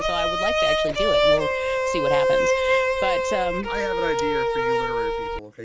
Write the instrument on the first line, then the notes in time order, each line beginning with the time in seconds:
violin
0.00 D#5
0.94 D5
1.38 C5
3.63 A#4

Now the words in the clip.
So I would like to actually do it. And we'll see what happens. But um, I have an idea for you literary people, okay?